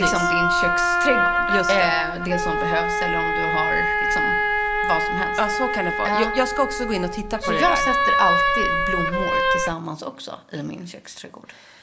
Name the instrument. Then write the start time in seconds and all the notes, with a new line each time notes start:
oboe
0.00 F4
2.29 G#4
7.41 C#5
9.11 C5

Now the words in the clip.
liksom din köksträdgård. Just det. Eh, det som behövs, eller om du har liksom vad som helst. Ja, så kan det vara. Ja. Jag, jag ska också gå in och titta på Så det jag där. sätter alltid blommor tillsammans också i min köksträdgård.